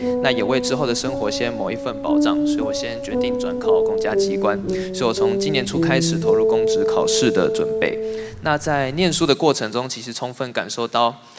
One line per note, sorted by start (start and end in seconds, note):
0.00 1.03 B3
1.04 2.06 C#4
2.06 2.58 D4
2.59 3.11 C#4
3.11 3.63 B3
3.63 4.11 A3
4.11 4.63 G3
4.66 5.15 F#3
5.15 5.67 G3
5.73 6.21 E3
6.21 8.28 A3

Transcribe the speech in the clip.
那也为之后的生活先谋一份保障，所以我先决定转考公家机关。所以我从今年初开始投入公职考试的准备。那在念书的过程中，其实充分感受到